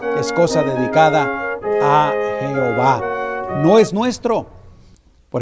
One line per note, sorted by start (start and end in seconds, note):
0.00 0.46 A#3
0.00 0.46 C#4
0.00 0.72 A#4
0.00 0.23 F#5
0.25 0.48 F5
0.48 0.92 C4
0.48 1.17 D#4
0.48 0.73 D#5
0.73 1.39 G#4
0.73 0.91 G#5
0.91 1.60 C#4
0.91 1.60 F5
1.17 1.62 C#4
1.39 1.62 A#4
1.62 2.53 G#3
1.62 2.97 G#4
1.62 2.52 C5
1.62 2.52 D#5
2.52 2.76 C#4
2.52 3.90 C#5
2.52 2.98 F5
2.76 2.98 B3
2.97 3.45 A#3
2.97 3.89 F#4
2.97 3.46 F#5
3.47 3.95 F#3
3.47 3.93 D#5